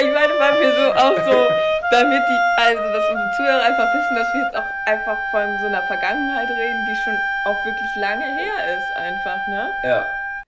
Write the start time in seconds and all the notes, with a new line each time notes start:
0.00 D5
0.90 D#5
1.81 F5
2.73 D#5
3.14 F5
4.52 G5